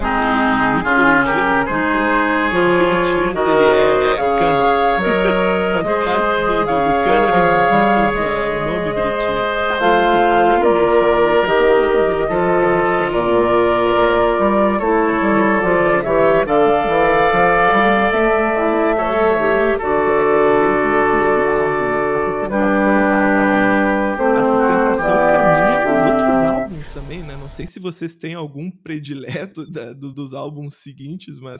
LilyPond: <<
  \new Staff \with { instrumentName = "flute" } { \time 4/4 \tempo 4 = 72 gis'4. ais'8 c''4 cis''4 | dis''4 f''4 dis''2 | f''4.~ f''16 dis''2 f''16~ | f''8. d''4 dis''2 d''16~ |
d''4.~ d''16 cis''4 d''8 e''8 f''16~ | f''4.~ f''16 e''2 d''16~ | d''2. b'4~ | b'4 c''4 d''4 e''4 | }
  \new Staff \with { instrumentName = "oboe" } { \time 4/4 dis'4 f'8 g'8 gis'2 | ais'8 c''8 cis''2 c''4 | cis''2~ cis''8. c''4~ c''16~ | c''8. ais'2 a'4 ais'16~ |
ais'4.~ ais'16 a'4. cis''8 d''16~ | d''2~ d''8. cis''4 a'16~ | a'2. g'4~ | g'4. fis'8 g'2 | }
  \new Staff \with { instrumentName = "clarinet" } { \time 4/4 c'4 cis'4 dis'4 f'4 | fis'4 gis'4 ais'4 gis'4~ | gis'2.~ gis'8. f'16~ | f'4.~ f'16 g'4 f'4~ f'16~ |
f'4.~ f'16 e'4 f'8 g'8 a'16~ | a'2~ a'16 e'8 a'8 g'8 fis'16~ | fis'2. d'4~ | d'4 c'4 b4 c'4 | }
  \new Staff \with { instrumentName = "bassoon" } { \time 4/4 gis4 cis4 gis4 f4 | dis4 cis4 fis4 gis4 | cis8 dis16 f8 g8 gis2 a16~ | a8. ais4 dis4 f4 ais,16~ |
ais,8. ais8 g8 a8 g8 f8 e8 d16~ | d16 e8 f8 g8 a2 d16~ | d2. g4~ | g4 a4 e4 d8 c8 | }
>>